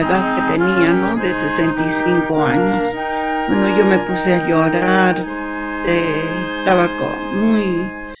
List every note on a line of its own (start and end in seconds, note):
0.00 0.59 G#3
0.00 0.56 C4
0.00 0.57 D#4
0.00 0.87 G#4
0.56 1.16 C#3
0.56 1.14 C#4
0.56 0.87 F4
0.87 1.15 G4
0.87 1.16 A#4
1.15 1.74 G#3
1.15 2.33 D#4
1.15 1.73 G#4
1.15 1.75 C5
1.75 2.33 D#4
1.75 2.33 G4
1.75 2.34 A#4
2.33 2.91 A#3
2.33 2.92 D4
2.33 5.24 A#4
2.33 2.94 F5
2.91 3.50 D#4
2.91 3.49 D#4
2.91 3.50 G5
3.49 4.05 D4
3.49 4.08 F4
3.49 4.08 G#5
4.05 4.63 D#4
4.05 8.15 D#4
4.05 5.22 G5
4.69 5.25 D#3
5.22 8.15 G#3
5.22 8.15 C5
5.22 8.13 G#5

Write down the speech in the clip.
edad que tenía, ¿no? De 65 años. Bueno, yo me puse a llorar, eh, estaba muy,